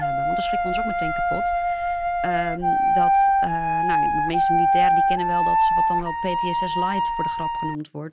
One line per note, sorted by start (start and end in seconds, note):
0.00 2.57 F5
2.61 3.44 G5
3.44 4.30 G#5
4.32 5.15 G5
5.15 6.01 A5
6.04 7.75 A#5